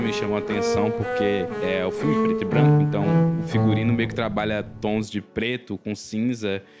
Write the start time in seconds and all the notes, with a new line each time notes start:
0.00 G#3
0.52 A#3
1.02 B3
1.50 G#3
2.02 A3
2.52 D3
3.02 E3
3.52 A2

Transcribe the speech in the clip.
me chamou a atenção porque é o filme preto e branco, então o figurino meio que trabalha tons de preto com cinza